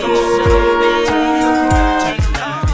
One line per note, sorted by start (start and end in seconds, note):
0.00 1.08 A#3
0.00 1.06 F4
0.00 1.59 A#4
0.00 1.05 C#5
1.05 2.11 D#4
1.05 2.13 D#4
1.05 2.10 F#5
1.61 2.13 C5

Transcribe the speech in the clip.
Come on. Show me. Turn around. Turn around.